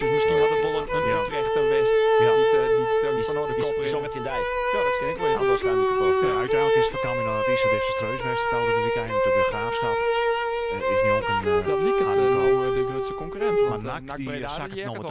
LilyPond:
\new Staff \with { instrumentName = "violin" } { \time 4/4 \tempo 4 = 139 a'2 b'4 a'4~ | a'1~ | a'2 b'2 | a'8 g'8 fis'2 a'4 |
c''2. ais'4~ | ais'4 c''4 ais'2~ | ais'4 c''4 ais'8 gis'8 g'4~ | g'2. gis'4 | }